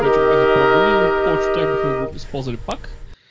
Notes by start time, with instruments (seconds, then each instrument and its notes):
0.00 bassoon D#3, clarinet G4, oboe A#4, flute D#5